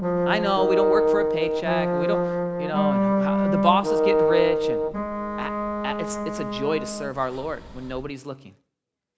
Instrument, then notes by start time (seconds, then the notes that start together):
bassoon
0.00 F3
0.55 D#3
1.64 F3
2.72 G3
3.82 D#3
4.92 G#3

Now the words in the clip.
I know we don't work for a paycheck, we don't, you know, and the boss is getting rich, and it's, it's a joy to serve our Lord when nobody's looking.